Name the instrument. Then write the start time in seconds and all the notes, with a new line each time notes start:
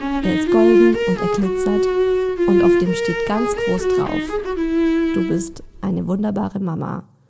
viola
0.00 C#4
0.23 D#4
0.46 F4
0.94 A#4
1.16 G#4
1.44 F#4
2.37 F4
2.85 A#4
3.34 G#4
3.57 A#4
3.79 F#4
4.07 D#4
4.29 G#4
4.44 F#4
4.56 E4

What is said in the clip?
Er ist golden und er glitzert und auf dem steht ganz groß drauf Du bist eine wunderbare Mama.